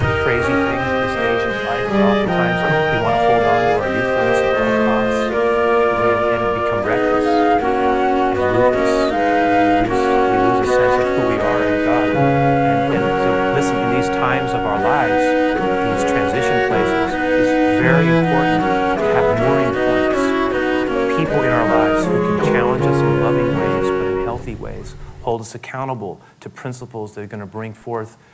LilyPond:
<<
  \new Staff \with { instrumentName = "flute" } { \time 4/4 \tempo 4 = 79 dis''2. g''4 | f''4 dis''2 d''4~ | d''4 dis''8 f''8 fis''4 dis''4 | f''4 fis''4 dis''2 |
f''4 fis''2.~ | fis''2.~ fis''8 gis''8 | fis''4 e''4 dis''8 cis''8 b'8 cis''8 | dis''4 cis''8 b'8 ais'8 b'8 ais'4 | }
  \new Staff \with { instrumentName = "clarinet" } { \time 4/4 ais'4 c''4. d''8 dis''4 | d''4 c''2 ais'4~ | ais'4 gis'4 fis'2 | b'4 fis'2 b'4~ |
b'4 ais'2~ ais'8 b'8~ | b'8 ais'8 b'8 cis''8 ais'8 b'4.~ | b'8 ais'8 gis'8 fis'2~ fis'8 | b'8 ais'8 gis'8 fis'8 f'4 fis'4 | }
  \new Staff \with { instrumentName = "cello" } { \time 4/4 g'2 gis'4 ais'4~ | ais'8 gis'8 g'4 f'2~ | f'4 dis'4 cis'4 b8 cis'8 | dis'4 cis'4 b8 cis'8 dis'4 |
cis'2.~ cis'8 dis'8~ | dis'8 cis'4 fis'8 e'8 dis'4 e'8 | dis'8 cis'8 b8 cis'8 dis'8 e'8 dis'8 cis'8 | dis'4 gis4 cis'2 | }
  \new Staff \with { instrumentName = "double bass" } { \time 4/4 dis'8 cis'8 c'8 ais8 gis8 g8 f8 dis8 | ais4 c'8 ais8 a4 ais4~ | ais4 b4 ais4 b8 ais8 | gis4 ais4 b4 gis4 |
cis4 fis2~ fis8 b8~ | b8 fis8 gis8 ais8 fis8 b4 e8~ | e8 fis8 gis8 ais8 b8 cis'8 b8 ais8 | gis8 fis8 f8 dis8 cis4 fis4 | }
>>